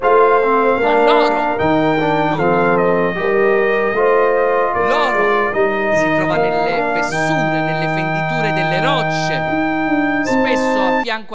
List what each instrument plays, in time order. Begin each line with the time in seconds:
0.00 tuba A3, trombone F4, horn C5, trumpet F5
0.42 trombone C4
0.76 tuba A#3, trombone D4, horn A#4
1.58 tuba D#3, trombone D#4, trumpet G5
2.00 trombone D4
2.34 tuba F3, trombone C4, horn A4, trumpet F5
2.77 trumpet D#5
3.15 tuba G3, trombone G4, horn A#4
3.92 tuba A3, trombone F4, horn C5
4.72 tuba A#3, horn A#4, trumpet D5
5.12 tuba G#3
5.52 tuba G3, trombone D#4, trumpet D#5
5.92 tuba D#3
6.32 tuba A#3, trumpet F5
6.75 trombone D4
7.09 tuba D#3, trombone D#4, trumpet G5
9.48 tuba D#4
9.86 tuba D4
10.24 tuba C4, horn C5, trumpet A5